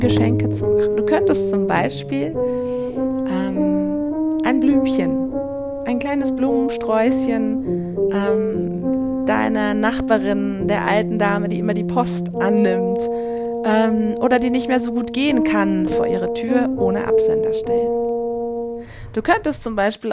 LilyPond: \new Staff \with { instrumentName = "tuba" } { \time 4/4 \tempo 4 = 102 gis,4 gis4 g4 cis4 | b4 c'4 d'4 dis'4 | c'4 cis'4. c'8 ais4 | c'4 f8 g8 a8 f8 c'4~ |
c'2 f2~ | f4 ais2.~ | ais2 dis'4 ais4 | c'8 ais8 a4 ais2 | }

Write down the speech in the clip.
Geschenke zu machen? Du könntest zum Beispiel ähm, ein Blümchen, ein kleines Blumensträußchen ähm, deiner Nachbarin, der alten Dame, die immer die Post annimmt ähm, oder die nicht mehr so gut gehen kann, vor ihre Tür ohne Absender stellen. Du könntest zum Beispiel